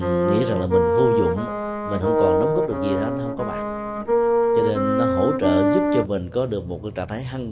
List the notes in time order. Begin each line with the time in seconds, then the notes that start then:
0.00 F3
0.70 A#3
1.35 G#3
2.00 D#3
2.68 C#3
3.37 G#3
4.06 A#3
4.73 C4
5.40 D4